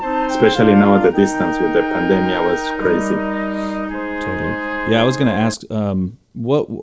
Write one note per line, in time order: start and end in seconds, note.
0.00 0.57 C4
0.00 0.56 D#4
0.00 0.84 C5
0.00 0.28 A5
0.29 0.54 G5
0.54 1.12 D4
0.54 1.12 F4
0.54 1.10 F5
0.87 3.88 A#4
1.12 5.54 D#4
1.12 2.79 D#4
1.12 2.78 G5
2.78 3.90 G3
2.78 3.89 D#5
3.88 5.54 G#3
3.88 5.54 G#4
3.88 5.54 C5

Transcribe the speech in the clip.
especially now at the distance with the pandemic was crazy. Totally. Yeah, I was going to ask um, what